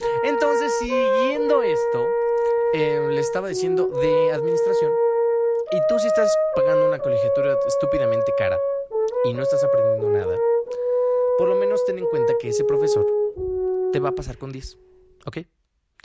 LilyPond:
\new Staff \with { instrumentName = "horn" } { \time 4/4 \tempo 4 = 135 ais'2 c''4 ais'4~ | ais'2.~ ais'8. fis'16~ | fis'8. b'4 ais'2~ ais'16~ | ais'8. dis''2 c''4 cis''16~ |
cis''1 | a'8 b'8 cis''4. gis'8 ais'4 | b'2. ais'4 | gis'2 fis'2 | }